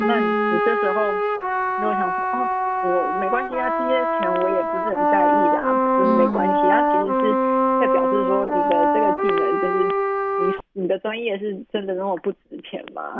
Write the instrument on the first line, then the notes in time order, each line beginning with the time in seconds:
trombone
0.00 G#4
1.41 F#4
3.52 E4
4.93 D4
5.61 C4
6.36 D4
7.06 C4
8.48 D4
9.17 G4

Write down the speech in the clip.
嗯哼那嗯哼你这时候如果想说，哦，我没关系啊，这些钱我也不是很在意啦，就是没关系。它其实是在表示说你的这个技能就是。你你的专业是真的那么不值钱吗？